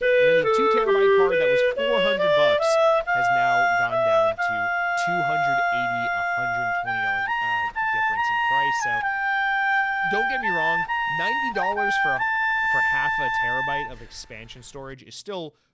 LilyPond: \new Staff \with { instrumentName = "clarinet" } { \time 4/4 \tempo 4 = 138 b'4 a'4 g'4 b'4 | cis''4 d''4 e''4 f''4~ | f''4 e''4 f''2~ | f''2.~ f''8. g''16~ |
g''8. ais''4 a''4 ais''4~ ais''16~ | ais''16 gis''8 g''2.~ g''16 | a''4 ais''4. g''16 ais''16 g''4 | a''1 | }